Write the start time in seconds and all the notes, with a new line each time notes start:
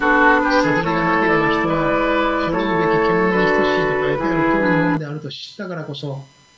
0.00 B3 D4 F#4 A4
0.41 G4 B4
0.62 G#4 A4
0.83 A3 E4 A4 C#5
1.27 D5
1.66 G#3 B4
2.51 A3 A4 C#5
3.31 D3 F#4 B4
4.17 E3 E4 G#4
4.59 D4